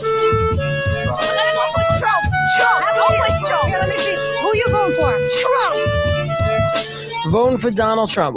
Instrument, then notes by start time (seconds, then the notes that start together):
clarinet
0.01 A4
0.57 C#5
1.15 D#5
1.72 E5
2.02 G#5
2.30 F#5
2.83 E5
3.42 D5
3.72 C#5
4.56 B4
5.69 D5
6.26 E5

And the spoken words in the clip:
I'm gonna go for Trump. Trump. Always Trump. Here, let me see. Who are you voting for? Trump. Voting for Donald Trump.